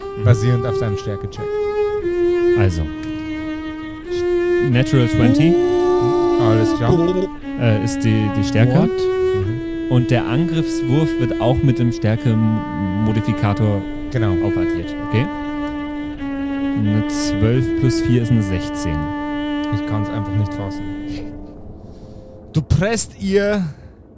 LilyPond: \new Staff \with { instrumentName = "viola" } { \time 4/4 \tempo 4 = 89 g'2 gis'4 f'4 | dis'2 f'4 dis'4 | d'2. cis'4~ | cis'4 fis'4 e'2~ |
e'2 d'2~ | d'4 e'4 d'2 | cis'4 d'4 e'4 d'4~ | d'1 | }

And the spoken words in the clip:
Mhm. basierend auf deinem Stärke-Check. Also. Natural 20 Alles klar. äh, ist die, die Stärke. Mhm. Und der Angriffswurf wird auch mit dem Stärke-Modifikator Genau. aufaddiert, okay? Eine 12 plus 4 ist eine 16. Ich kann es einfach nicht fassen. Du presst ihr